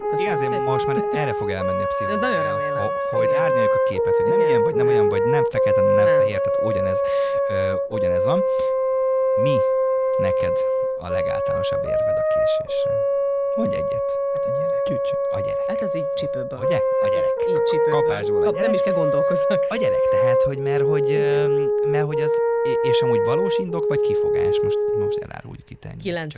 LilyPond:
\new Staff \with { instrumentName = "horn" } { \time 4/4 \tempo 4 = 76 gis'2 cis''2 | c''4 ais'4 gis'8 ais'8 c''4 | cis''2 c''2~ | c''2 cis''4 dis''4 |
cis''1~ | cis''4 c''4 ais'4 gis'8 cis''8~ | cis''4 c''4 gis'2 | ais'2 gis'2 | }